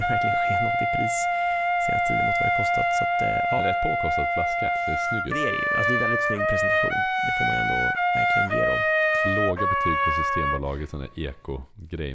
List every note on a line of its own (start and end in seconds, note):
0.00 5.30 F5
5.30 6.36 D5
6.37 6.90 D#5
6.90 7.95 F#5
7.95 8.48 F5
8.49 9.55 D#5
9.56 10.62 C#5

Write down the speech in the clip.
ju verkligen skenat i pris senaste tiden mot vad det kostat. Så att, eh, ja. Rätt påkostad flaska, det är snyggt. Det är det ju, alltså det är väldigt snygg presentation. Det får man ju ändå verkligen ge dem. Låga betyg på Systembolaget, sån där eko-grej